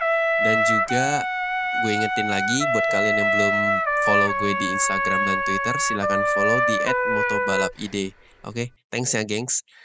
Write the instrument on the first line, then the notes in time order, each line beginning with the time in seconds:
trumpet
0.00 E5
0.88 F#5
2.59 E5
3.85 D5
4.28 C#5
6.01 D5
6.86 B4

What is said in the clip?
dan juga gue ingetin lagi buat kalian yang belum follow gue di Instagram dan Twitter silakan follow di @motobalapid. Oke, thanks ya gengs.